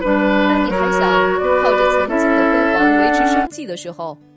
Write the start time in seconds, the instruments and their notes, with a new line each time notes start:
0.00 bassoon G3, clarinet D4, oboe B4, flute B4
0.68 bassoon F#3, clarinet F#4, oboe A#4, flute C#5
1.38 bassoon B3, oboe B4, flute D5
2.07 bassoon C#4, clarinet E4, oboe A4, flute E5
2.76 clarinet D4, bassoon D4, flute F#5
3.12 clarinet C#4